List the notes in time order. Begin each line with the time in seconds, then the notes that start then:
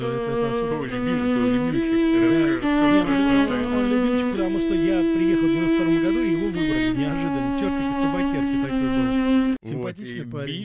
0.01 A#3
0.90 B3
1.73 E4
2.62 D4
3.06 C#4
3.47 B3
4.36 E4
6.55 D#4
6.94 C#4
8.68 C4